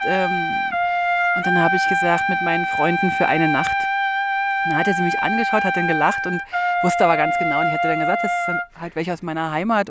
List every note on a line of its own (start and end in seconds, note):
0.00 0.71 G5
0.71 1.42 F5
1.42 6.48 G5
6.52 8.68 F5